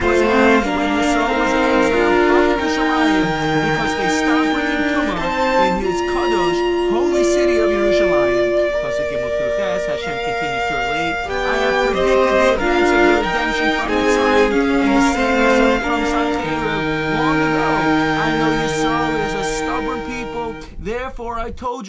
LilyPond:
<<
  \new Staff \with { instrumentName = "violin" } { \time 4/4 \tempo 4 = 93 f''1 | g''1 | a''4 ais''2 d''4~ | d''2.~ d''8 f''8~ |
f''4. g''4 dis''4 f''8~ | f''8 g''4 gis''4 f''4.~ | f''4. g''2~ g''8~ | g''1 | }
  \new Staff \with { instrumentName = "violin" } { \time 4/4 c''4 ais'2.~ | ais'1 | c''4 d''2.~ | d''1~ |
d''2~ d''8 c''4 ais'8~ | ais'4. gis'4. ais'8 c''8~ | c''8 ais'2.~ ais'8~ | ais'1 | }
  \new Staff \with { instrumentName = "viola" } { \time 4/4 f'8 c'8 d'4 dis'4 f'4 | dis'1~ | dis'4 f'2.~ | f'4. ais'2~ ais'8~ |
ais'4. g'2 f'8~ | f'8 dis'2 cis'4 c'8~ | c'8 d'4 dis'2~ dis'8~ | dis'1 | }
  \new Staff \with { instrumentName = "cello" } { \time 4/4 a4 ais4 c'4 d'4 | dis'4 dis4 dis'4 d'4 | c'4 ais2.~ | ais1~ |
ais4. b4 c'4 d'8~ | d'8 dis'4 c'4 cis'4 a8~ | a8 ais4 dis2~ dis8~ | dis1 | }
>>